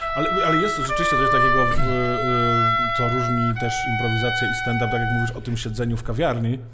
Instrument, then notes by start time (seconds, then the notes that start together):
oboe
0.00 E5
0.88 D5
1.76 E5
3.55 F#5